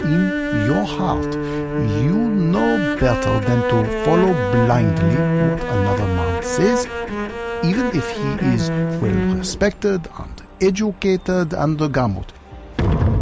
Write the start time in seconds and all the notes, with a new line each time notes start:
0.00 D4
0.85 D3
2.55 D4
3.00 C4
3.43 B3
3.85 A3
4.28 B3
4.71 E3
5.58 B3
5.99 A#3
6.43 B3
6.86 A#3
7.08 G#3
7.29 A#3
7.75 B3
7.94 A#3
8.15 G#3
8.40 F#3
8.57 E3
9.04 F#3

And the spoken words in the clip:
In your heart, you know better than to follow blindly what another man says, even if he is well respected and educated and a gamut.